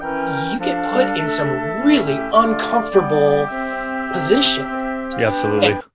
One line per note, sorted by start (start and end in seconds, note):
0.00 0.58 E3
0.00 0.57 C#4
0.00 0.59 A#4
0.00 0.58 G5
0.57 0.87 F3
0.57 1.74 D4
0.57 2.04 A4
0.57 1.17 F5
0.90 1.17 G3
1.17 1.75 A3
1.17 2.32 E5
1.75 2.34 A2
1.75 2.34 C#4
2.04 2.33 G4
2.32 2.91 D3
2.32 2.90 A3
2.32 2.91 F4
2.32 3.48 D5
2.90 3.49 G3
2.90 3.49 B3
2.90 5.81 G4
3.48 4.08 C4
3.48 5.23 C4
3.48 5.08 E5
4.10 4.68 C3
4.68 5.24 C4
5.11 5.23 F5
5.23 5.81 B3
5.23 5.81 D4
5.23 5.52 G5
5.55 5.67 F5
5.67 5.81 G5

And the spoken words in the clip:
you get put in some really uncomfortable positions. Yeah, absolutely.